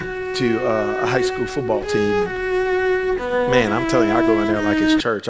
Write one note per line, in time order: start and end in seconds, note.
0.00 1.82 F#4
1.83 2.26 G#4
2.26 3.17 F#4
3.18 3.63 B3
3.65 4.55 E4
4.55 5.00 D#4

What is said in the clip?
to uh, a high school football team. And man, I'm telling you, I go in there like it's church.